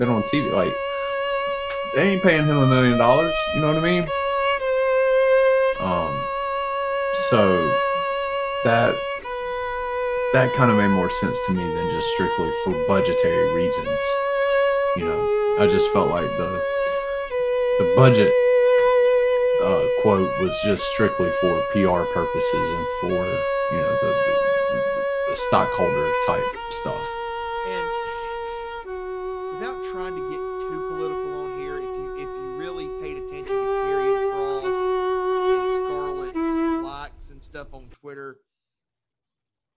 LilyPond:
\new Staff \with { instrumentName = "violin" } { \time 4/4 \tempo 4 = 52 cis''2 dis''4. cis''8 | c''4 cis''2. | b'2 ais'4 b'4 | cis''4 gis'4 cis''4 b'4~ |
b'4. cis''16 dis''16 cis''4 b'4 | cis''2 b'4 ais'4~ | ais'4 fis'2.~ | fis'4 g'4 fis'4. e'8 | }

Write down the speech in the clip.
been on TV. Like they ain't paying him a million dollars. You know what I mean? Um, so that that kind of made more sense to me than just strictly for budgetary reasons. You know, I just felt like the the budget uh, quote was just strictly for PR purposes and for you know the the, the, the stockholder type stuff. And without trying to get too political on here, if you if you really paid attention to Karrion Kross and Scarlett's likes and stuff on Twitter,